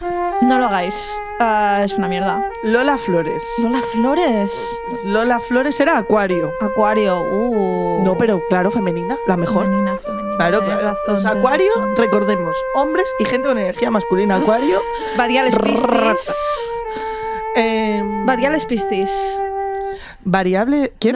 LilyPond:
\new Staff \with { instrumentName = "flute" } { \time 4/4 \tempo 4 = 96 f'8 g'8 gis'2 g'4 | ais'1~ | ais'2 c''2 | a'4 ais'2 c''4 |
d''2 c''2~ | c''2 ais'2 | a'4 ais'8 c''8 d''8 ais'8 a'4~ | a'2 g'2 | }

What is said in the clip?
No lo hagáis. Ah, es una mierda. Lola Flores. Lola Flores. Lola Flores era Acuario. Acuario. Uh. No, pero claro, femenina, la mejor. Femenina, femenina. Claro, Tienes claro. razón, Los tienes Acuario, razón. recordemos, hombres y gente con energía masculina. Acuario. Badiales Piscis. Ratas. em, Piscis. Variable. ¿Quién?